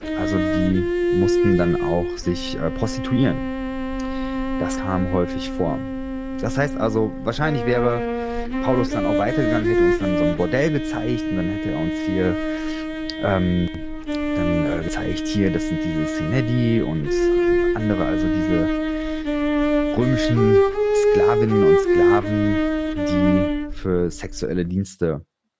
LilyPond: \new Staff \with { instrumentName = "viola" } { \time 4/4 \tempo 4 = 81 dis'4 f'2 c'4~ | c'1~ | c'2 ais4. c'8 | d'8 dis'8 f'8 d'8 dis'2~ |
dis'2. d'4 | dis'2. f'4 | dis'2 d'4 dis'8 g'8 | gis'4 g'8 f'8 dis'4 d'4 | }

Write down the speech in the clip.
Also die mussten dann auch sich äh, prostituieren. Das kam häufig vor. Das heißt also, wahrscheinlich wäre Paulus dann auch weitergegangen, hätte uns dann so ein Bordell gezeigt und dann hätte er uns hier ähm, dann äh, gezeigt, hier, das sind diese Synedi und ähm, andere, also diese römischen Sklavinnen und Sklaven, die für sexuelle Dienste